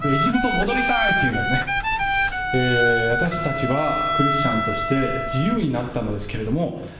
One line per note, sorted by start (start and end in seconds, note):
0.00 0.32 E5
0.32 0.65 F#5
0.68 1.32 G5
1.32 1.64 F#5
1.66 1.82 G5
1.83 1.98 A5
1.98 2.31 G5
2.31 3.28 F#5
3.30 5.58 E5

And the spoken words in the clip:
エジプト戻りたいっていうんだよね、えー私たちはクリスチャンとして自由になったのですけれども